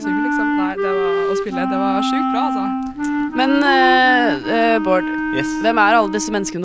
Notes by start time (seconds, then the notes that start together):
0.00 D4
0.74 G4
1.48 C4
2.94 D4
3.29 D#4
3.63 F4
4.02 D4
4.39 D#4